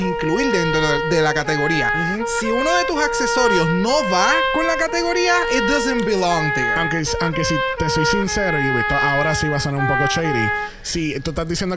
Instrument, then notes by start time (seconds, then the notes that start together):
oboe
0.00 A#4
1.45 G#4
2.19 A#4
2.42 C5
2.94 A#4
3.87 C5
4.86 A#4
6.28 G#4
7.06 A#4
7.32 C5
7.76 A#4
8.26 G#4
9.76 G4
10.22 G#4